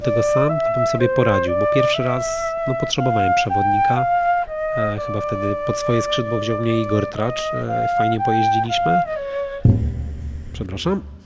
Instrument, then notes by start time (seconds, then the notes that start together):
flute
0.00 D5
0.48 E5
0.99 C5
1.47 D5
1.93 E5
2.97 F5
3.48 G5
3.95 F5
4.46 D#5
4.96 D5
7.14 D#5
7.67 F5
8.17 G5
8.68 F5
9.05 D#5
9.16 C#5